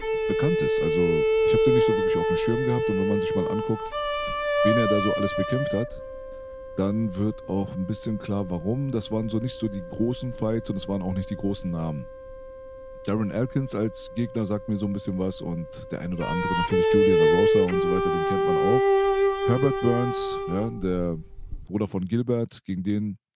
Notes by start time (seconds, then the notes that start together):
0.00 A4
3.91 D5
5.87 C5
16.20 A#4
16.70 A4
17.70 G4